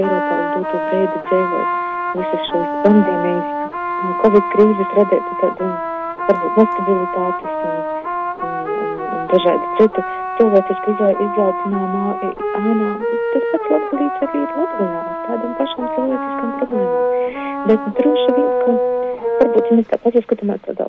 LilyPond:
\new Staff \with { instrumentName = "trombone" } { \time 4/4 \tempo 4 = 97 d'4 dis'4 f'4. dis'8 | d'2 f'2~ | f'4 e'4 f'2 | dis'4 f'8 fis'8 gis'8 fis'8 f'4 |
fis'2 f'4 fis'4 | gis'4 ais'4 gis'8 fis'8 e'4~ | e'4. dis'8 cis'4 b4 | cis'4 b2 ais4 | }